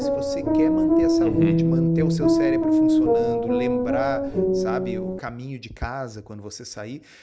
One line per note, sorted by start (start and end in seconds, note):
0.00 0.43 C#4
0.46 0.88 D#4
0.88 1.31 E4
1.33 2.19 E3
2.21 2.61 E4
2.61 3.04 D#4
3.06 3.47 A#3
3.47 3.88 B3
3.88 4.31 C#4
4.35 5.19 F#3